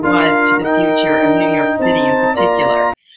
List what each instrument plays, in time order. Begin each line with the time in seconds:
0.00 tuba D4, trombone F4, horn A#4, trumpet F5
0.61 trombone D#4, tuba D#4, trumpet G5
1.19 tuba D4
1.77 tuba C4, horn C5, trumpet A5
2.33 tuba A#3, trombone F4, horn D5, trumpet A#5